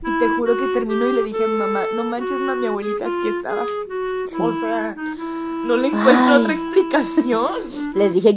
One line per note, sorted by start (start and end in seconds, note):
0.02 0.42 E4
0.42 0.85 F#4
0.86 1.29 G4
1.30 2.16 A4
2.16 2.78 F#4
2.78 3.00 G#4
3.01 3.44 F4
3.45 3.86 G#4
3.86 4.29 F#4
4.29 4.93 E4
4.93 5.15 D#4
5.16 7.72 E4
7.72 7.92 D4
7.92 8.13 E4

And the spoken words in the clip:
y te juro que terminó y le dije a mi mamá, no manches, ma, mi abuelita aquí estaba. Sí. O sea, no le encuentro Ay. otra explicación. Les dije